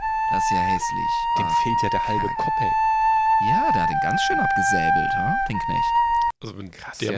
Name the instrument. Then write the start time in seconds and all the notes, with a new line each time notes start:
flute
0.00 A5
0.79 A#5
2.35 A5
3.91 G5
5.52 A#5